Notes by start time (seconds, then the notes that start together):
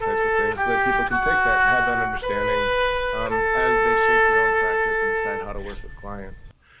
0.00 A4
0.56 G4
1.10 F#4
2.22 B4
3.30 A4